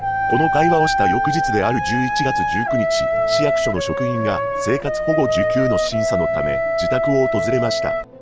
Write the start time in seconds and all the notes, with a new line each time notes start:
0.00 G5
1.60 G#5
2.67 E5
3.75 C#5
4.83 D#5
5.90 E5